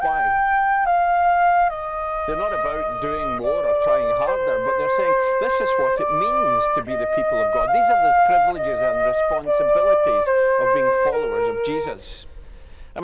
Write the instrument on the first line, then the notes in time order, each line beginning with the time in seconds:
flute
0.00 G5
0.86 F5
1.69 D#5
3.42 D5
4.26 C5
5.96 D5
6.86 D#5
7.67 F5
8.54 D#5
9.45 D5
10.25 C5
11.11 A#4